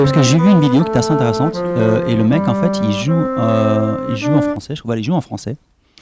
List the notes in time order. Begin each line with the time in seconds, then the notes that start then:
0.02 C4
0.37 B3
0.79 A3
1.52 F3
2.29 G3
3.06 C4
4.20 D4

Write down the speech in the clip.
Parce que j'ai vu une vidéo qui était assez intéressante euh, et le mec en fait il joue, euh, il joue en français, je crois, il joue en français